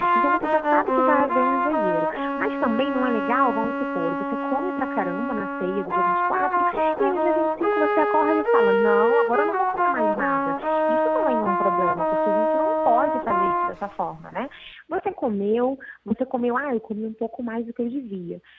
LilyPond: \new Staff \with { instrumentName = "trombone" } { \time 4/4 \tempo 4 = 140 f'4 dis'8 d'8 c'4 f'4 | dis'4 cis'2.~ | cis'1~ | cis'4.~ cis'16 f'4 fis'8 f'8 dis'16~ |
dis'16 cis'8 dis'4 gis'2 ais'16~ | ais'4.~ ais'16 gis'8 fis'8 f'8 dis'8 cis'16~ | cis'8. dis'2 f'4~ f'16 | dis'2. f'4 | }